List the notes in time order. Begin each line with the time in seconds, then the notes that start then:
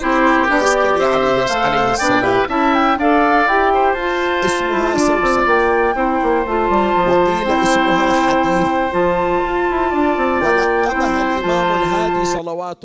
0.00 C4 E4 G4 C5
0.48 B3 D4 D5
0.61 G4
0.98 C4 C5 E5
1.47 A3 A4 F5
1.96 B3 D4 D5 G5
2.21 E4 G4 B4
2.47 C#4 E4 E5 A5
2.74 G5
2.97 D4 A4 D5 F5
3.46 E4 G4 G5
3.73 C5
3.93 F4 A5
4.70 E4
4.93 D4 D5
5.22 C4
5.46 A#3 G5
5.94 C4 E4 C5
6.22 A#3
6.45 A3 F4 A5
6.69 G3
6.95 F3
7.43 C4 E4 G5
8.90 F3 F4 A5
9.43 F4
9.70 E4
9.90 D4 D5
10.17 C4
10.40 A#3 G5
10.89 C4 E4 C5
11.41 F3 F4 A5